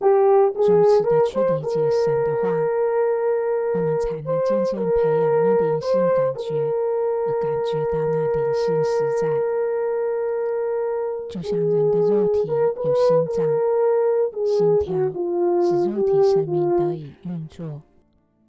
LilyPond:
\new Staff \with { instrumentName = "horn" } { \time 4/4 \tempo 4 = 113 g'4 gis'4 ais'8 c''8 ais'4~ | ais'1 | c''4 ais'2 c''4 | ais'1~ |
ais'1~ | ais'4. gis'2 ais'8 | b'4 ais'2 gis'4 | fis'8 f'4. g'4 f'4 | }